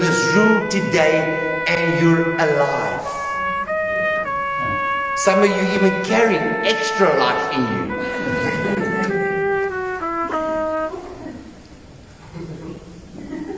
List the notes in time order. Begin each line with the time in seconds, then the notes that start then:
0.00 A#4
0.61 B4
3.04 C#5
3.66 D#5
4.25 C#5
5.46 B4
6.08 A4
7.88 B4
8.79 A4
9.09 G4
9.69 F#4
10.01 E4
10.32 D#4